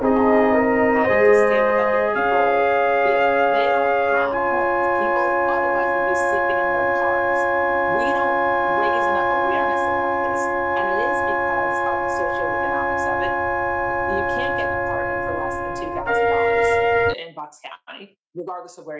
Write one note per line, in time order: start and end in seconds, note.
0.00 1.07 C4
0.00 1.08 D#4
0.00 0.53 G#4
0.00 2.14 D#5
0.53 1.04 A#4
1.04 2.14 G#3
1.04 4.29 G#4
1.04 2.11 C5
2.14 17.14 C#4
2.14 17.14 C#5
2.14 4.29 F5
4.30 16.06 F4
4.30 16.06 G#5
16.06 17.13 A#4
16.06 17.13 F5